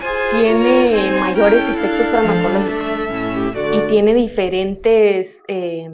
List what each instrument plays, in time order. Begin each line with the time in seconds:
0.00 cello F4, viola G#4, violin C5 G#5
0.43 cello A#3, viola F4, violin C#5 A#5
0.89 cello C4, viola D#4, violin C5 G#5
1.33 cello C#4, viola E4, violin A#4 G5
1.56 violin A4
1.76 cello D4, violin F5
2.21 cello F3, viola D4
2.44 cello G3
2.67 cello A3, violin E5
3.08 cello A2, viola C#4
3.32 violin G4
3.53 cello D3, viola A3, violin F#4 D5